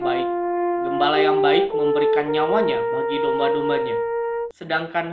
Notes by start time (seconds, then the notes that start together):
0.00 F4
1.12 G4
1.70 A4
2.26 A#4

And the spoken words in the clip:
baik Gembala yang baik memberikan nyawanya bagi domba-dombanya. Sedangkan